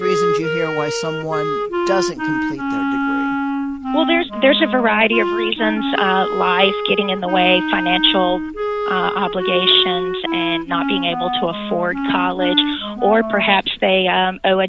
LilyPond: \new Staff \with { instrumentName = "clarinet" } { \time 4/4 \tempo 4 = 141 gis'4 ais'2 gis'4 | f'4 dis'4 cis'2~ | cis'4 c'4 gis2 | f'4 dis'8 cis'8 gis'2~ |
gis'4 dis'2. | gis'2 fis'2 | e'4 cis'4 b4 gis4 | cis'4 d'4 gis8 b8 a4 | }